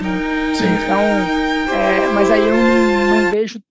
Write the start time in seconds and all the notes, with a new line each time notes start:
0.00 D#4 A#4 G5
1.66 E4 G4 C5
2.49 F4 A5